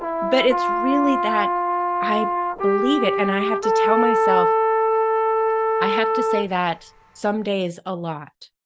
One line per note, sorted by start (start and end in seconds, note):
0.00 0.49 E4
0.49 2.56 F4
2.59 3.62 G4
3.62 6.47 A4